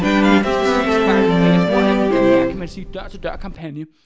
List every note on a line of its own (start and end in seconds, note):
0.00 0.44 G3
0.00 0.42 D4
0.00 0.42 B4
0.00 0.23 G5
0.23 0.43 F5
0.42 1.68 C4
0.42 0.65 C4
0.42 0.86 G4
0.42 1.27 E5
0.65 0.85 B3
0.85 1.05 A3
0.85 1.69 A4
1.05 1.26 G3
1.26 1.67 F3
1.26 2.10 D5
1.68 2.10 G3
1.68 2.10 B3
1.68 2.53 G4
2.10 2.55 C3
2.10 2.52 E4
2.10 2.52 C5